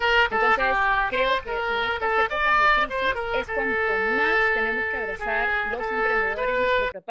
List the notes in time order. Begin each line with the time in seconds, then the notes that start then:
0.00 A#4
0.30 A4
0.58 G4
1.11 C5
1.47 A#4
2.00 A4
2.29 D5
2.89 C5
3.14 A#4
3.47 A4
5.19 G#4
5.78 A4
6.36 B4